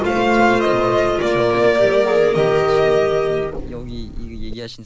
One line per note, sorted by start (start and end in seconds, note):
0.00 1.20 A3
0.00 1.76 F4
0.00 1.17 C5
0.00 0.60 F5
0.60 1.19 D#5
1.17 2.35 A#3
1.17 3.53 A#4
1.17 2.34 D5
1.78 2.05 G4
2.05 2.34 G#4
2.34 3.53 D#3
2.34 3.53 G4
2.34 3.52 D#5